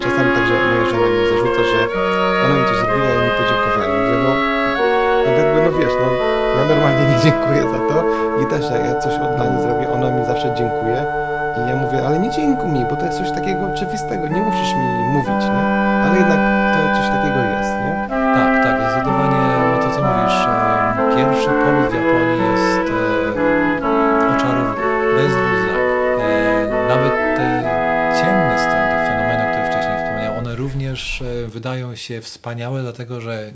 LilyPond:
<<
  \new Staff \with { instrumentName = "flute" } { \time 4/4 \tempo 4 = 63 cis''2 dis''2 | e''4 fis''8 e''8 dis''4 e''4 | cis''4 fis''2.~ | fis''2. a''4 |
g''2. e''4 | d''2 c''4 b'4~ | b'4 cis''2 dis''4~ | dis''8 e''16 fis''16 e''2. | }
  \new Staff \with { instrumentName = "oboe" } { \time 4/4 gis'4 ais'8 c''8 cis''4 c''4 | cis''2 b'2 | a'1~ | a'1 |
b'2. g'4 | a'4 e'4. fis'8 gis'8 a'8 | b'8 gis'8 e'4 a'4. gis'8 | a'4 gis'2. | }
  \new Staff \with { instrumentName = "clarinet" } { \time 4/4 f'2 ais'4 gis'4~ | gis'4 fis'2 e'4~ | e'4 d'2.~ | d'1~ |
d'2. c'4~ | c'4 b4 c'8 d'8 e'4~ | e'8 d'8 cis'4 fis'4. e'8 | fis'8 dis'8 b2. | }
  \new Staff \with { instrumentName = "bassoon" } { \time 4/4 cis'8 c'8 ais4 fis4 gis4 | cis'4 ais4 b8 a8 gis4 | a4 d2.~ | d2. fis4 |
g2. c'4 | fis8 e8 fis8 gis8 a4 e8 fis8 | gis8 e8 a8 gis8 a8 fis8 b4 | b,4 e2. | }
>>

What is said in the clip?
Czasami także moja żona mi zarzuca, że ona mi coś zrobiła i nie podziękowała. Ja mówię, no, no jakby, no wiesz, no ja normalnie nie dziękuję za to i też jak ja coś dla niej mm. zrobię, ona mi zawsze dziękuję i ja mówię, ale nie dziękuj mi, bo to jest coś takiego oczywistego, nie musisz mi mówić, nie? Ale jednak to coś takiego jest, nie? Tak, tak, zdecydowanie, no to co mówisz, pierwszy pobyt w Japonii jest, oczarowuje, bez dwóch zdań. E, nawet te ciemne strony, te fenomeny, które wcześniej wspomniałem, one również e, wydają się wspaniałe, dlatego że